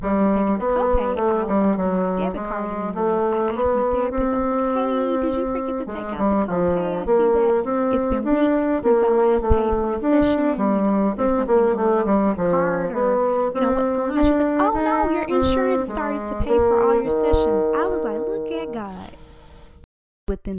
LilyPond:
\new Staff \with { instrumentName = "bassoon" } { \time 4/4 \tempo 4 = 102 g4 b4 a8 g8 fis4 | gis4 a4 b4 c'4~ | c'2 gis8 g8 f4 | ais4 c'4 d'4 ais4 |
a4 d'4 g4 c'8 ais8 | a8 g8 f4 b4 c'4 | d'4 dis'4 c'4 gis4 | ais4 dis2. | }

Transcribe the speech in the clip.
wasn't taking the copay out of my debit card anymore. Like I asked my therapist, I was like, "Hey, did you forget to take out the copay? I see that it's been weeks since I last paid for a session. You know, is there something going on with my card or, you know, what's going on?" She was like, "Oh no, your insurance started to pay for all your sessions." I was like, "Look at God." Within